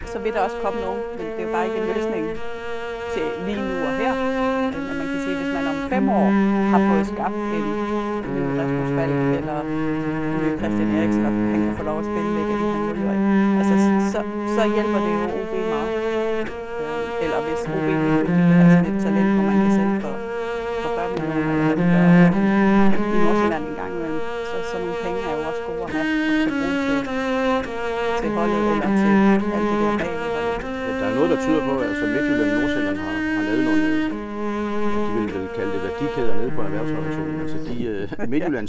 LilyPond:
\new Staff \with { instrumentName = "cello" } { \time 4/4 \tempo 4 = 51 ais4 a4 ais4 c'4 | cis'4 g4 gis4 cis4 | dis4 gis,4 gis4 g4 | gis4 a4 ais4 dis8 f8 |
g4 ais4 dis8 f8 g8 gis8 | ais2 dis'8 cis'8 c'8 ais8 | gis8 g8 gis8 ais8 c'4 d'4 | dis'4 gis4 ais4 dis4 | }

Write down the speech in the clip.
så vil der også komme nogen, men det er jo bare ikke en løsning til lige nu og her. Øh, men man kan sige, hvis man om fem år har fået skabt en ny Rasmus Falk eller en ny Christian Eriksen, og han kan få lov at spille lidt, inden han ryger, ikke? Altså, så, så hjælper det jo OB meget. Øhm, eller hvis OB lige pludselig kan have sådan et talent, hvor man kan sælge for, for 40 millioner, eller hvad de gør over i, i Nordsjælland en gang imellem, så, så nogle penge er jo også gode at have, og kan bruge til, til holdet, eller til alt det der bagved holdet. Ja, der er noget, der tyder på, at altså Midtjylland og Nordsjælland har, har lavet nogle, øh, ja, de vil vel kalde det værdikæder nede på erhvervsredaktionen. Altså de, øh, Midtjylland